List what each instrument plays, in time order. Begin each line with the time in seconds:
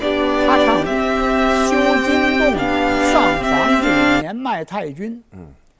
0.00 cello B3, viola D4, violin G4 D5
0.85 cello C4, viola C4, violin E5
1.70 violin G5
2.53 cello B3, viola D4, violin F5
3.37 cello C4, viola C4, violin E5
3.81 viola D4, violin F5